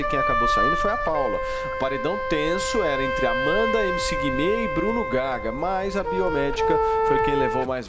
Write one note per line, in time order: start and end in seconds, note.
0.00 1.09 D5
1.13 6.04 C5
6.04 6.57 A#4
6.57 7.66 A4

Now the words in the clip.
e quem acabou saindo foi a Paula. O paredão tenso era entre Amanda, MC Guimê e Bruno Gaga, mas a biomédica foi quem levou mais